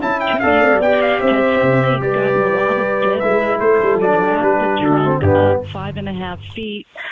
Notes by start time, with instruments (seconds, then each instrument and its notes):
0.00 tuba C#4, trombone E4, horn E5, trumpet A5
0.20 trumpet G5
0.39 tuba D4, trombone A4, horn D5, trumpet F5
0.61 tuba C4
0.78 tuba B3, trombone G4, trumpet G5
1.01 trumpet F5
1.19 tuba C4, horn C5, trumpet E5
1.62 tuba C3
2.00 tuba G3, horn B4, trumpet D5
3.18 tuba G#3, trombone E4, trumpet E5
3.59 tuba A3, horn A4, trumpet C5
3.82 tuba G3
3.99 tuba F#3, trombone D4, trumpet D5
4.42 tuba G3, horn G4, trumpet B4
4.79 tuba D3, horn F#4, trumpet A4
5.03 trombone C4
5.19 tuba G2, trombone B3, horn D4, trumpet G4